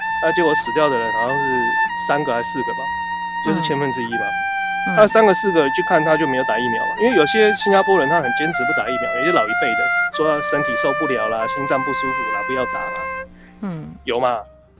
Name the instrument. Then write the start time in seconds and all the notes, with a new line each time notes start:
trumpet
0.00 A5
0.64 A#5
1.28 A5
1.88 A#5
4.11 G5
5.08 A5
6.96 A#5
7.10 G5
7.59 A5
8.22 G5
8.53 F5
8.85 E5
9.47 F5
10.13 D5
11.39 C5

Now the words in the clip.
那结果死掉的人好像是三个还是四个吧，就是千分之一嘛。嗯他三个四个去看他就没有打疫苗嘛，因为有些新加坡人他很坚持不打疫苗，有些老一辈的说身体受不了啦，心脏不舒服啦，不要打啦。嗯，有嘛？